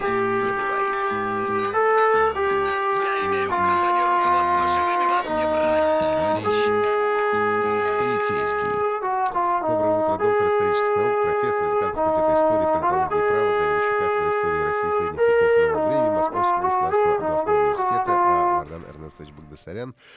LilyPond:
\new Staff \with { instrumentName = "trombone" } { \time 4/4 \tempo 4 = 103 g'2. a'4 | g'2 f'2~ | f'4 dis'2 gis'4~ | gis'2.~ gis'8 fis'8 |
f'8 dis'4 gis'2~ gis'8~ | gis'8 dis'4. f'16 fis'16 gis'4.~ | gis'2 ais'4 dis'4 | f'8 fis'8 gis'8 dis'8 gis'8 fis'8 f'4 | }